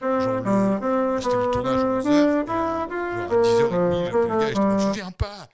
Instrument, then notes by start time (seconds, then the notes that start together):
bassoon
0.01 C4
0.44 G3
0.80 C4
1.22 B3
1.63 C4
2.03 D4
2.47 E4
2.89 F4
3.29 A#3
3.69 F3
4.11 A#3
4.28 A3
4.54 G3